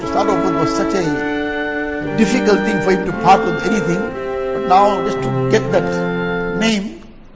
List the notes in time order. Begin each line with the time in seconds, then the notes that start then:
0.00 C#4 E4 A4 E5
0.99 D4 F#5
2.04 G3 A#4 G5
3.06 A3 C4 A4 F5
3.59 A#3
4.12 C4 G4 E5
5.16 C3
5.65 F3 A4 F5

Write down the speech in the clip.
To start off with was such a difficult thing for him to part with anything, but now just to get that name,